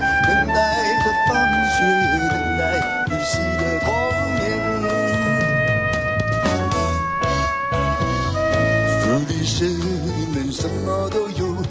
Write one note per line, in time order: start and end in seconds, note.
0.00 0.44 G5
0.47 1.34 A5
1.34 2.19 G5
2.19 3.07 F#5
3.09 4.82 E5
4.82 6.58 D#5
6.59 8.33 C#5
8.33 9.21 D#5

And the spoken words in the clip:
等待着放学，等待游戏的童年。是你们什么都有，